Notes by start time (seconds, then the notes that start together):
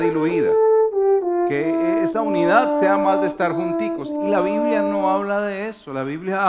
0.00 A4
0.13 A#4
0.30 A4
0.91 G4
1.21 F4
1.53 E4
2.13 D4
3.39 E4
4.03 D4